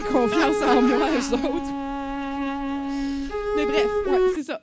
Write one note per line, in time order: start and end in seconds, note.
0.00 1.09 G#4
1.10 3.29 C#4
3.29 4.05 G#4
4.05 4.32 F#4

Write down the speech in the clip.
confiance en moi, eux autres. Mais bref, ouais, c'est ça.